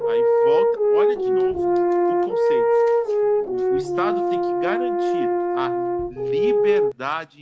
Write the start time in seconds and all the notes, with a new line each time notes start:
0.00 A#4
0.76 G#4
1.16 F#4
1.53 F4
2.29 A#4
3.05 G#4
3.46 F#4
3.83 F4
6.16 G#4